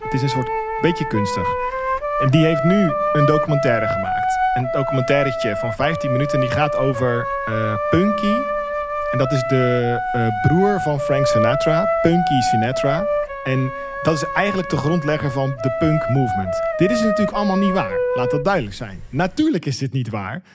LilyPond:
\new Staff \with { instrumentName = "flute" } { \time 4/4 \tempo 4 = 104 a'2 b'4 c''8 d''8 | e''4 d''4 e''4 fis''4 | e''2 d''2 | cis''4 d''2. |
e''4 fis''2 d''4 | e''4 fis''4 e''8 d''8 cis''4~ | cis''2. e''4 | fis''8 e''8 dis''4 cis''4 b'4 | }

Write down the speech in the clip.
Het is een soort beetje kunstig. En die heeft nu een documentaire gemaakt. Een documentairetje van 15 minuten. Die gaat over eh, Punky. En dat is de eh, broer van Frank Sinatra, Punky Sinatra. En dat is eigenlijk de grondlegger van de punk movement. Dit is natuurlijk allemaal niet waar. Laat dat duidelijk zijn. Natuurlijk is dit niet waar.